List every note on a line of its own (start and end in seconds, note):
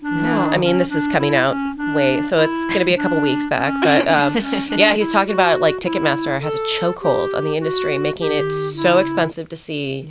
0.00 0.58 D4
0.61 0.88 C#4
0.88 1.16 D4
1.16 1.45 E4
1.45 1.74 C#4
1.75 2.33 D4
2.33 2.91 E4
2.94 3.52 D4
3.53 4.08 C#4
4.08 4.37 D4
4.40 4.66 C#4
4.66 4.95 D4
4.96 5.25 E4
5.25 5.81 F#4
5.81 6.39 E4
6.39 6.97 A4
7.00 7.57 G4
7.57 8.15 F#4
8.18 8.74 G4
8.74 9.32 E4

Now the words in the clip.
No. I mean, this is coming out way, so it's going to be a couple weeks back. But um, yeah, he's talking about like Ticketmaster has a chokehold on the industry, making it so expensive to see.